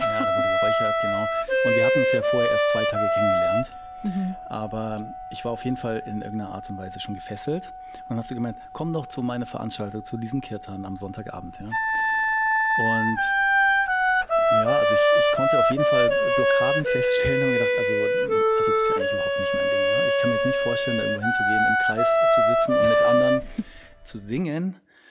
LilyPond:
\new Staff \with { instrumentName = "clarinet" } { \time 4/4 \tempo 4 = 82 e''2 c''4 d''4 | e''4 fis''2.~ | fis''1~ | fis''1 |
a''2 g''4 fis''8 e''8 | d''4 e''8 d''8 cis''4 b'4~ | b'4 a'4 cis''2~ | cis''4 fis''4 e''4 d''4 | }